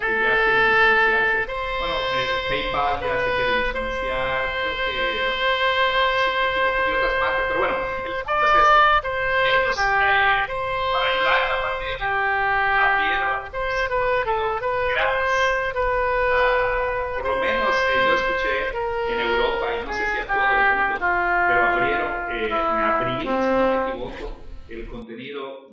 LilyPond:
\new Staff \with { instrumentName = "oboe" } { \time 4/4 \tempo 4 = 80 a'2 c''2 | b'4 c''2.~ | c''2. d''4 | c''4 g'4 c''2 |
g'2 c''8 b'8 a'8 b'8 | c''4 b'2 c''4~ | c''4 ais'4. gis'8 g'4 | f'2 e'4 c'4 | }